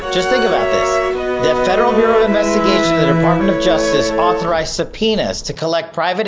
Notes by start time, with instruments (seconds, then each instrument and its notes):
0.00 cello A#3, viola F#4, violin C#5 F#5
0.58 violin E5
1.13 cello B3, violin B4 D#5
1.71 cello A3
2.26 cello G#3, viola E4, violin E5
2.84 cello E3
3.40 cello A3, violin C#5
3.98 violin A4